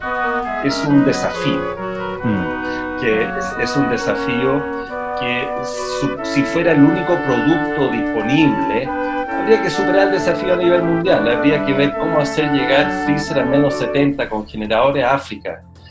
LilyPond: <<
  \new Staff \with { instrumentName = "flute" } { \time 4/4 \tempo 4 = 136 dis''4 e''4 dis''4 cis''4~ | cis''8 b'2~ b'8 cis''4 | dis''4 cis''2 d''4~ | d''2 e''4 fis''4~ |
fis''2~ fis''8 g''8 a''4 | g''2 fis''4 e''4~ | e''4 d''4 e''2 | fis''2 e''8 d''4. | }
  \new Staff \with { instrumentName = "oboe" } { \time 4/4 fis'4 gis'8 ais'8 b'2 | ais'4 fis'2.~ | fis'1~ | fis'4 b'4 a'2~ |
a'1 | b'4 a'2~ a'8 b'8 | a'8 g'8 fis'4 b'4 a'4~ | a'1 | }
  \new Staff \with { instrumentName = "clarinet" } { \time 4/4 b4. cis'8 dis'8 b8 gis'4 | fis'4 dis'2 ais4 | b4 cis'2 b4~ | b4 fis'4 e'4 d'4~ |
d'2. e'4 | d'4 e'4 d'2 | cis'4 d'2 cis'4 | d'2 cis'4 fis'4 | }
  \new Staff \with { instrumentName = "bassoon" } { \time 4/4 b8 ais8 gis4 fis4 f4 | fis4 b,2 fis4 | b4 ais2 b4~ | b2 cis'4 d'4~ |
d'4 d4 d'4 cis'4 | b4 cis'4 d'4 a4~ | a4 b8 a8 g4 a4 | d8 e8 fis8 g8 a4 d4 | }
>>